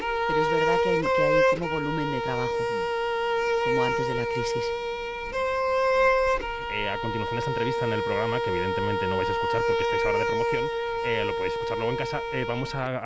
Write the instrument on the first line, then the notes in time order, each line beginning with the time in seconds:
violin
0.00 A#4
1.02 C5
1.62 A#4
5.32 C5
6.40 A#4